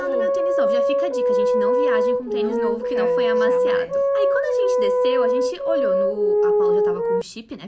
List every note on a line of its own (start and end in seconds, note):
0.00 1.10 C#5
1.10 2.21 B4
2.26 2.50 G#4
2.50 2.78 A#4
2.80 3.88 B4
3.88 4.43 C#5
4.43 5.55 B4
5.56 6.12 C#5
6.12 6.95 G#4
6.95 7.21 A#4